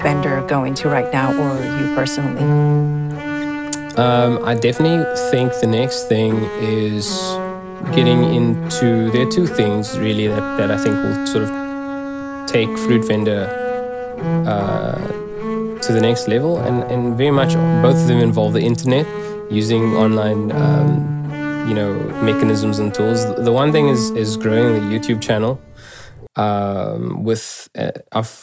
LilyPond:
\new Staff \with { instrumentName = "double bass" } { \time 4/4 \tempo 4 = 76 fis4 b8 cis'8 d'4 d4 | d'4 ais4 b2 | gis4 fis4 e4 b8 a8 | b8 c'8 cis'2. |
a4 b4 e8 fis8 gis8 a8 | b4 b,4 e2 | gis4 a4 d4 d'4 | cis'4 b4 a4 d'4 | }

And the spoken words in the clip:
Vendor go into right now, or you personally? Um, I definitely think the next thing is getting into. There are two things really that that I think will sort of take Fruit Vendor uh, to the next level, and and very much both of them involve the internet using online, um, you know, mechanisms and tools. The one thing is is growing the YouTube channel. Um, with uh, i